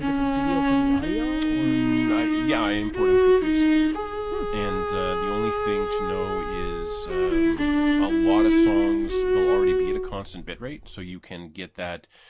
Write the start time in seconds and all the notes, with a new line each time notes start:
0.00 C#4
1.02 D#4
2.94 F#4
3.41 D#4
3.94 G#4
7.09 F#4
7.31 E4
7.57 D4
8.08 E4
9.09 F#4